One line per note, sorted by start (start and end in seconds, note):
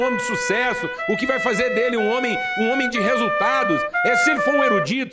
0.00 0.97 B4
0.97 1.95 E5
1.96 2.93 F#5
2.94 3.92 D5
3.93 4.36 F5
4.36 4.85 D5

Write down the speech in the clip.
homem de sucesso, o que vai fazer dele um homem, um homem de resultados. É se ele for um erudito,